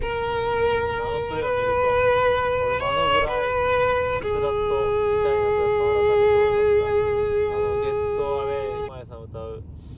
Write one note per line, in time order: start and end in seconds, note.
0.01 1.41 A#4
1.41 2.80 B4
2.80 3.26 C#5
3.27 4.21 B4
4.22 8.88 G#4